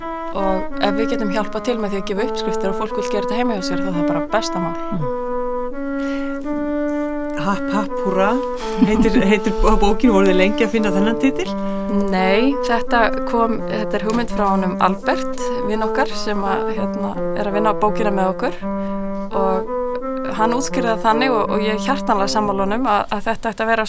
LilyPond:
\new Staff \with { instrumentName = "bassoon" } { \time 4/4 \tempo 4 = 84 e'8 dis'8 cis'4 gis4 a4 | b4 cis'8 d'8 e'4 b4 | cis'4 d'4. cis'8 b4 | a2 d'4 d4 |
g4 a8 b8 c'4 f4 | g4 c'8 b8 a8 gis8 a8 g8 | f8 e8 f4 g4 a8 b8 | c'8 e8 f8 d8 g4 c4 | }